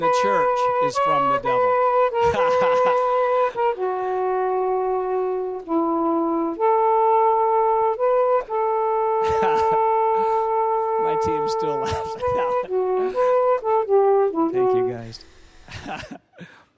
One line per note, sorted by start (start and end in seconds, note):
0.00 0.93 B4
0.93 1.40 C#5
1.43 2.10 B4
2.10 2.34 A#4
2.34 3.52 B4
3.54 3.74 A#4
3.74 5.62 F#4
5.63 6.56 E4
6.56 7.96 A4
7.96 8.43 B4
8.47 12.19 A4
12.19 12.65 B4
12.65 13.12 F#4
13.13 13.60 B4
13.61 13.84 A4
13.84 14.30 G4
14.30 14.50 E4
14.50 14.97 F#4